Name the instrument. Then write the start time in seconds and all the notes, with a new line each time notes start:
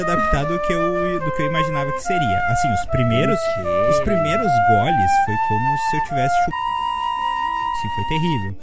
flute
0.00 D#5
0.40 D5
1.20 C5
2.04 F5
2.87 E5
3.63 D5
4.06 E5
4.43 F5
4.85 G5
5.26 A5
6.08 F5
6.49 A#5